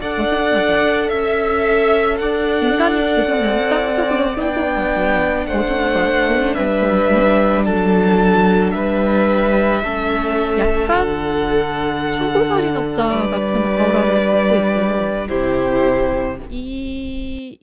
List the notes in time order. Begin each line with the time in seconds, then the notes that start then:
0.00 D4 A4 D5 F#5
1.08 C#4 E5
2.17 D4 D5 F#5
3.28 C4
4.35 B3 D4 G5
5.45 A3 C5 F#5
6.54 G3 B4 E5
7.65 F#3 A4 A5
8.70 G3 B4 E5
9.82 A3 C#4 A4
10.91 D3 D4 F#5
13.09 G3 B4 D5
15.26 C3 E4 G4 C5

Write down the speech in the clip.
저승사자. 인간이 죽으면 땅 속으로 끌고 가기에 어둠과 분리할 수 없는 그런 존재. 약간 청부살인업자 같은 아우라를 갖고 있고요. 이,